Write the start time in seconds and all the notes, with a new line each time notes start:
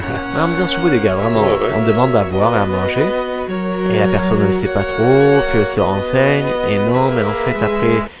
0.00 A#3 C#4 C#5 F#5
1.18 F#4 E5
2.31 B3 B4 D#5
3.47 F#3 A#4 C#5
4.62 A#3 C#5 F#5
5.76 B3 B4 D#5
6.92 A#3 G#4 E5
7.55 G#3